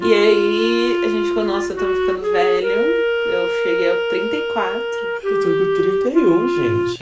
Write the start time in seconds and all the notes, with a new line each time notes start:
0.00 F4
1.74 F#4
2.20 G#4
2.61 A#4
5.22 G4
6.12 F4